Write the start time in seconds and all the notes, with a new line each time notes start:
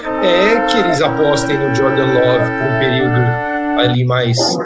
0.00 C4 D#4 A4 D#5
0.50 F5
0.98 C#4 E4 A#4 G5
1.48 A4
2.97 D4 F#5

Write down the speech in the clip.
é que eles apostem no Jordan Love por um período ali mais